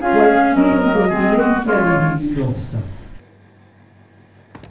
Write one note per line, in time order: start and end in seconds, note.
0.00 0.55 C#4
0.00 0.28 F4
0.00 0.54 G#4
0.00 0.55 F5
0.29 0.83 C#4
0.55 1.09 F#3
0.55 1.09 A#4
0.55 1.63 D#5
0.83 0.93 C4
0.93 1.06 A#3
1.09 1.63 G#3
1.09 1.62 C4
1.09 1.36 G#4
1.38 1.65 F#4
1.62 2.17 C#3
1.62 2.16 G#3
1.62 2.20 F4
1.62 2.19 C#5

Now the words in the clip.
cualquier incontinencia libidinosa.